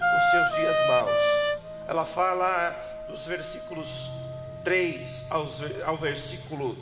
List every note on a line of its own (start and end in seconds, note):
0.00 0.50 F5
0.50 1.03 D#5
1.04 1.57 D5
1.57 6.47 D#5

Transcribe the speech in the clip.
os seus dias maus. Ela fala dos versículos 3 ao, ao versículo